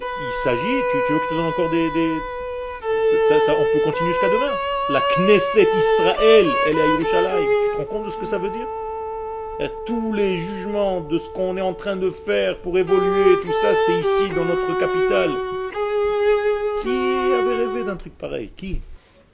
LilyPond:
\new Staff \with { instrumentName = "violin" } { \time 4/4 \tempo 4 = 107 b'1~ | b'4 a'2 b'4 | cis''2 a'4 d''8 cis''8 | b'8 a'8 gis'4 a'2~ |
a'1~ | a'2. g'4 | a'4 g'8 fis'2~ fis'8 | gis'2 fis'2 | }